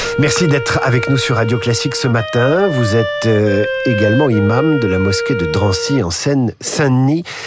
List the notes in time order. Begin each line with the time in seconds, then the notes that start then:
0.02 A#4
2.15 D#5
2.56 D5
3.44 C5
4.31 A#4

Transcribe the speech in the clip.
Merci d'être avec nous sur Radio Classique ce matin. Vous êtes euh, également imam de la mosquée de Drancy en Seine-Saint-Denis.